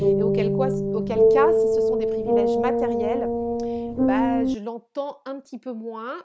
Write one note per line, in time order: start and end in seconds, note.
0.00 1.13 G3
1.14 2.26 A3
2.26 3.96 A#3
3.98 4.54 C4